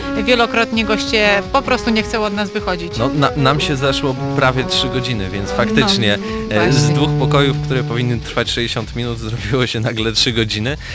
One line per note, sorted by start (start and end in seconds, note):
0.00 0.40 C#4
0.40 0.80 C4
0.80 1.20 C#4
1.23 1.63 F#3
1.64 2.96 G#3
2.96 3.17 C#4
3.18 3.36 B3
3.36 3.56 A#3
3.59 3.77 F#3
3.77 4.17 C#4
4.17 4.57 C#3
4.61 5.43 F#3
5.43 5.63 B3
5.64 5.81 A3
5.81 6.21 G3
6.21 6.62 A3
6.64 8.27 D3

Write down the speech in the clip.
wielokrotnie goście po prostu nie chcą od nas wychodzić. No, na, nam się zeszło prawie 3 godziny, więc O, faktycznie no, z dwóch pokojów, które powinny trwać 60 minut, zrobiło się nagle 3 godziny.